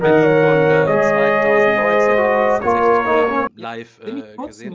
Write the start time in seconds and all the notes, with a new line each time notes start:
0.00 D#3 A#4 D#5 F#5
0.22 C#5
0.86 G#3 G#4 D#5
1.75 C5
2.16 F#4
2.60 A#3 F4 A#4 C#5
3.05 D#4
3.27 C#4